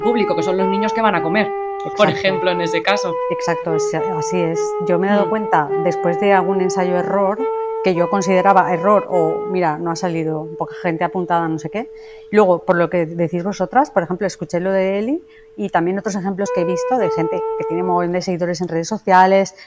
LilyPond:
\new Staff \with { instrumentName = "saxophone" } { \time 4/4 \tempo 4 = 106 gis'4 a'4 g'2 | a'4 b'4. gis'8 a'4 | gis'4 a'4 g'2~ | g'4 a'4 b'2 |
gis'4 a'2.~ | a'1~ | a'1~ | a'4 b'4 a'2 | }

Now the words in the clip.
público, que son los niños que van a comer, por ejemplo, en ese caso. Exacto, así es. Yo me he dado Mm. cuenta después de algún ensayo-error que yo consideraba error o, mira, no ha salido, poca gente apuntada, no sé qué. Luego, por lo que decís vosotras, por ejemplo, escuché lo de Eli y también otros ejemplos que he visto de gente que tiene un montón de seguidores en redes sociales,